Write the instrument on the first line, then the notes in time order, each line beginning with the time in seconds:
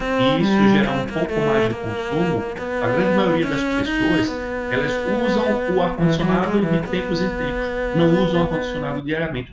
cello
0.00 C4
0.40 G3
0.86 C4
1.09 A#3
1.29 A3
1.70 A#3
2.58 B3
3.43 C#4
3.85 D#4
4.27 B3
5.98 E3
6.22 F#3
6.44 G#3
6.62 E3
6.86 B3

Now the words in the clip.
e isso gerar um pouco mais de consumo, a grande maioria das pessoas elas usam o ar-condicionado de tempos em tempos, não usam ar-condicionado diariamente.